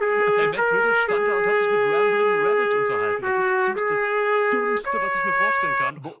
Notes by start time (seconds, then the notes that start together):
0.00 G#4
0.57 A#4
1.08 G#4
3.21 F#4
3.76 G#4
4.84 C#5